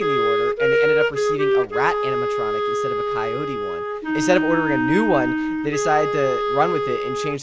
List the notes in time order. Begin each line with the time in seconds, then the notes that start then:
0.00 G#4
0.57 A#4
1.13 G#4
1.37 G4
1.69 G#4
4.02 D#4
5.69 G#4